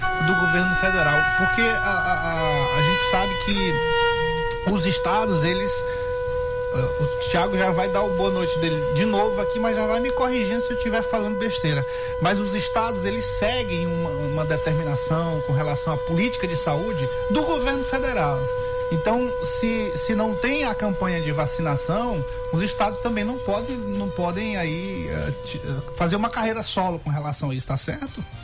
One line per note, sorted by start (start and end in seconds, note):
0.01 2.35 F#4
2.35 3.53 B4
3.55 4.71 A#4
4.71 26.45 B4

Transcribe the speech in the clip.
do governo federal, porque a, a, a- a gente sabe que os estados, eles. ah, o Thiago já vai dar o boa noite dele de novo aqui, mas já vai me corrigindo se eu estiver falando besteira. Mas os estados, eles seguem uma, uma determinação com relação à política de saúde do governo federal. Então, se, se não tem a campanha de vacinação, os estados também não podem, não podem aí ah, ti- ah, fazer uma carreira solo com relação a isso, tá certo?